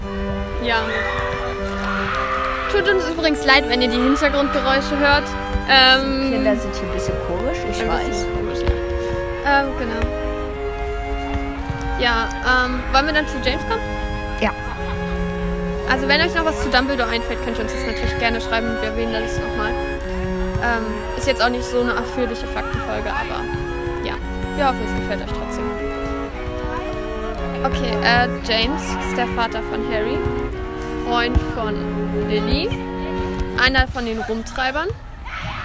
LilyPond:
<<
  \new Staff \with { instrumentName = "violin" } { \time 4/4 \tempo 4 = 57 d''2 e''4 fis''4 | g''2 dis''4 f''4 | cis''4 dis''4 f''4 g''4 | gis''2. ais''4~ |
ais''4 gis''8 fis''8 gis''4 ais''4~ | ais''4 gis''2 fis''4 | e''4 dis''4 cis''4 ais'4 | gis'4 fis'4 gis'4 ais'4 | }
  \new Staff \with { instrumentName = "violin" } { \time 4/4 b'2 c''8 b'8 a'4 | b'2 c''2 | ais'4 gis'2 ais'4 | c''2 cis''2~ |
cis''1~ | cis''2~ cis''8 b'8 ais'4 | gis'4 fis'4 gis'4 fis'4 | f'4 dis'4 cis'2 | }
  \new Staff \with { instrumentName = "viola" } { \time 4/4 g'2. d'4~ | d'2 g'4 f'4~ | f'4 dis'4 cis'2 | dis'2 gis'2 |
fis'2 f'4 fis'4~ | fis'2 f'4 cis'4 | b8 cis'8 dis'4 cis'2~ | cis'8 b8 ais4 gis4 fis4 | }
  \new Staff \with { instrumentName = "cello" } { \time 4/4 g8 a8 b8 g8 c'4 d'4 | g2 c'8 ais8 a4 | ais4 c'4 cis'4 ais4 | gis2 f4 fis8 gis8 |
ais8 c'8 cis'4 cis4 fis8 gis8 | ais8 b8 cis'4 cis4 fis4 | gis8 ais8 b8 a8 f4 fis4 | cis4 dis4 f4 fis4 | }
>>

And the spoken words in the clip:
Ja. Tut uns übrigens leid, wenn ihr die Hintergrundgeräusche hört. Ähm, Kinder sind hier ein bisschen komisch, ich ein weiß. bisschen komisch, ja. Ähm, genau. Ja, ähm, wollen wir dann zu James kommen? Ja. Also wenn euch noch was zu Dumbledore einfällt, könnt ihr uns das natürlich gerne schreiben. Wir erwähnen das nochmal. Ähm, ist jetzt auch nicht so eine ausführliche Faktenfolge, aber ja, wir hoffen, es gefällt euch trotzdem. Okay, äh, James ist der Vater von Harry, Freund von Lily, einer von den Rumtreibern.